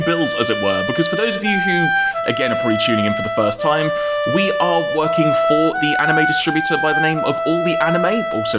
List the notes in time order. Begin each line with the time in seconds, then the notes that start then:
0.00 D5
1.43 G5
2.13 E5
3.57 D5
5.01 E5
5.71 F#5
6.44 G5
7.14 E5